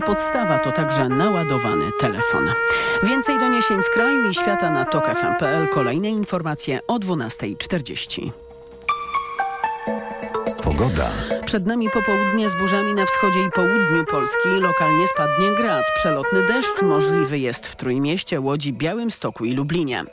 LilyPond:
\new Staff \with { instrumentName = "trumpet" } { \time 4/4 \tempo 4 = 111 dis'2 gis'2 | ais'2 a'4 ais'4 | f'4 dis'8 f'8 g'4 ais'4~ | ais'1~ |
ais'1~ | ais'2 c''4 cis''4 | c''4 ais'4 gis'8 ais'8 c''4 | d''4 dis''4 ais'8. gis'16 g'4 | }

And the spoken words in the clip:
podstawa to także naładowany telefon. Więcej doniesień z kraju i świata na tokfm.pl. Kolejne informacje o 12.40. Pogoda. Przed nami popołudnie z burzami na wschodzie i południu Polski. Lokalnie spadnie grad. Przelotny deszcz możliwy jest w Trójmieście, Łodzi, Białymstoku i Lublinie.